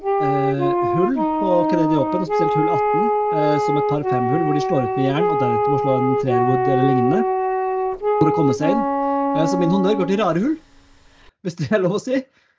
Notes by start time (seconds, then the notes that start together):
0.00 G4
0.54 F4
1.12 D#4
2.26 G#4
3.99 F#4
5.14 G#4
6.24 F#4
8.00 G#4
8.56 C#4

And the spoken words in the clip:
hull på Canadian Open, og spesielt hull 18, eh, som et par femhull hvor de slår ut med jern og deretter må slå en trerwood eller lignende for å komme seg inn. Eh, så min honnør går til rare hull, hvis det er lov å si.